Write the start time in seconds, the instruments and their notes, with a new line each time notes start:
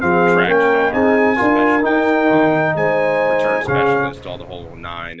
0.00 tuba F3, trombone C4, horn G#4, trumpet F5
0.46 tuba A#3, trombone C#4, horn A#4, trumpet G5
0.92 tuba C4, trombone D#4, horn G#4, trumpet G#5
1.36 tuba D4, trombone F4, horn A#4
1.81 trombone D#4, tuba D#4, trumpet G5
2.30 tuba D#3
2.75 tuba G#3, horn C5, trumpet G#5
3.64 tuba C#3, trombone C#4, horn G#4, trumpet F5